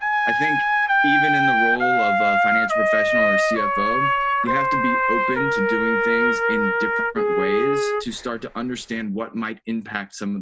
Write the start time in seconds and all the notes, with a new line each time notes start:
0.00 G#5
0.88 G5
1.79 F5
2.69 D#5
3.55 C#5
4.46 C5
5.35 A#4
7.15 G#4